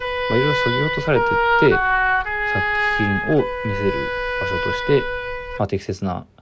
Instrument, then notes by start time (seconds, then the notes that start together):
oboe
0.00 B4
1.13 A#4
1.69 F#4
2.24 G#4
3.38 B4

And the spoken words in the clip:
まあ、いろいろそぎ落とされてって作品を見せる場所として、まあ、適切な